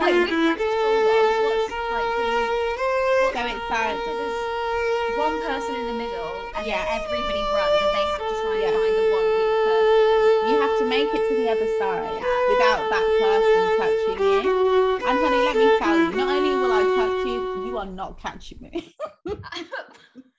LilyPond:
\new Staff \with { instrumentName = "violin" } { \time 4/4 \tempo 4 = 108 f'8 e'8 a'2 ais'4~ | ais'4 c''4 ais'2~ | ais'2.~ ais'8. dis''16~ | dis''8. d''2 a'4~ a'16~ |
a'1~ | a'2 b'4 a'4~ | a'4. g'8 fis'4 b'4 | a'8 e'8 fis'2. | }